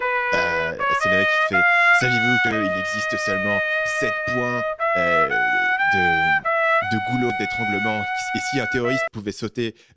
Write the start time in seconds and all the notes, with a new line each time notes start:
0.00 B4
0.78 C#5
1.00 D#5
1.52 F5
2.00 F#5
2.51 D#5
4.78 E5
5.29 F#5
5.78 G5
6.44 E5
6.81 F#5
8.83 E5